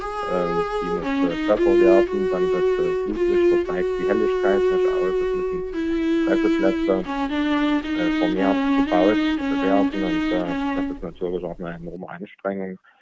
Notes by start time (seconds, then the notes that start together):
0.00 G#4
1.02 C#4
1.30 D#4
1.57 F4
2.06 F#4
3.16 F4
3.65 F#4
5.73 E4
7.05 C#4
7.29 D4
7.83 D#4
8.36 C#4
8.86 D#4
9.37 C#4
9.92 D#4
10.44 C#4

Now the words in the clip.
Ähm, die muss äh, besser werden. Dann das äh, Flutlicht vertreibt die Helligkeit nicht aus. Es müssen Presseplätze äh, vermehrt gebaut werden. Und äh, das ist natürlich auch eine enorme Anstrengung.